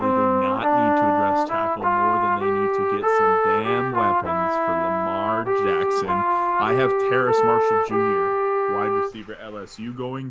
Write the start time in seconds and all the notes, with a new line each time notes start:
0.00 C4
0.62 D4
1.48 E4
1.83 F4
2.40 G4
3.02 A4
3.64 G4
3.93 F4
4.25 E4
5.45 G4
6.07 F4
6.66 G4
7.26 A4
7.90 G4